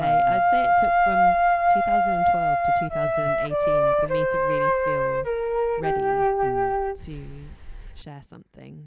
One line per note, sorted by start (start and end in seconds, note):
0.00 2.89 F5
2.89 3.48 E5
3.49 4.08 D5
4.09 5.24 C5
5.24 5.81 A#4
5.81 6.98 G4